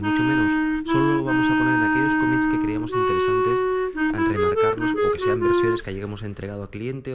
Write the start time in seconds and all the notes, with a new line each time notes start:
0.00 D#4
0.84 E4
1.23 D#4
2.89 F#4
3.93 D#4
4.14 E4
4.33 G#4
4.54 A4
4.77 D#4
4.94 G#4
5.17 F#4
5.37 F4